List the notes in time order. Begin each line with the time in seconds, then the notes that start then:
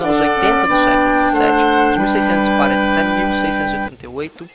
0.00 D4 A4 D5 F#5
0.35 C#4
0.66 B3 D4 G5
1.31 A3 C5 F#5
1.95 G3 B4 G5